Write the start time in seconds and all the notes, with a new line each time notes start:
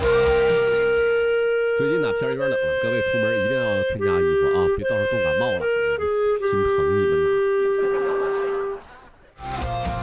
0.00 A#4
2.37 C5
3.98 G4
4.81 C5
5.60 A#4
5.98 G#4
6.40 G4